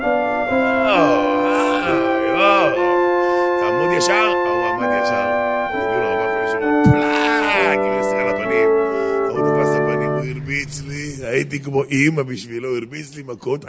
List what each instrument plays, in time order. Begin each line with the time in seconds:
0.00 tuba B3, trombone D4, horn D5, trumpet F5
0.47 tuba C4, trombone E4, horn C5
0.91 tuba D4, trombone F4, horn B4, trumpet G5
1.82 tuba E4, trombone G4, horn C5
2.74 tuba F4, trombone F4, trumpet A5
4.78 tuba B3, horn D5, trumpet G5
5.70 tuba C#4, trombone E4, horn A4
6.60 tuba D4, trombone D4, trumpet F#5
7.53 tuba G3, horn B4, trumpet E5
8.41 tuba A3, trombone C#4, horn A4
8.89 horn G4
9.34 tuba D3, trombone A3, horn F#4, trumpet D5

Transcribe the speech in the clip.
אמר לו, יו! אה, יו! תעמוד ישר, ההוא עמד ישר, הביאו לרבה חמש שבוע, פלאק, הביאו סליחה לפנים, ההוא תפס את הפנים, הוא הרביץ לי, הייתי כמו אימא בשבילו, הוא הרביץ לי מכות